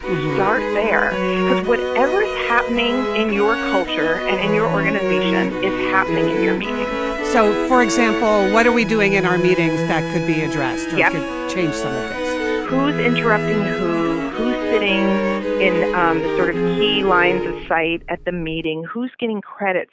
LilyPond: <<
  \new Staff \with { instrumentName = "violin" } { \time 4/4 \tempo 4 = 109 b'2 cis''4 dis''4~ | dis''4 e''4 fis''4 dis''4 | cis''2 b'2 | e''2 fis''2 |
gis''1~ | gis''4 fis''2 e''4~ | e''2 dis''4 cis''4 | b'4 ais'4 gis'4 ais'4 | }
  \new Staff \with { instrumentName = "violin" } { \time 4/4 fis'4 gis'8 b'4 ais'8 b'4~ | b'2 cis''4 b'4~ | b'4 ais'4 fis'4 gis'8 a'8 | b'4 a'8 gis'8 cis''4 b'4~ |
b'1 | cis''2 b'8 a'8 gis'4~ | gis'2 fis'8 gis'8 ais'4 | gis'4. g'8 gis'2 | }
  \new Staff \with { instrumentName = "viola" } { \time 4/4 dis'2 fis'2~ | fis'4 gis'4 cis'4 dis'8 fis'8 | gis'8 cis'8 fis'8 e'8 dis'4 e'4 | b8 cis'8 d'8 e'4. dis'4 |
e'1~ | e'2 dis'4 b4~ | b4. cis'8 dis'4 e'8 dis'8~ | dis'4 e'8 dis'16 cis'16 c'4 f'4 | }
  \new Staff \with { instrumentName = "cello" } { \time 4/4 b8 ais8 gis4 fis4 b4 | ais4 gis4 ais4 b4 | e4 fis4 b,4 e8 fis8 | gis8 a8 b4 a4 b4 |
e2. e'8 dis'8 | cis'8 b8 a4 b4 e4~ | e4 gis8 ais8 b4 g4 | gis4 cis8 dis8 f8 dis8 d4 | }
>>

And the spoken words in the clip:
Mhm. Start there. Because whatever is happening in your culture and in your organization is happening in your meetings. So, for example, what are we doing in our meetings that could be addressed or Yep. could change some of this? Who's interrupting who, who's sitting in um, the sort of key lines of sight at the meeting, who's getting credit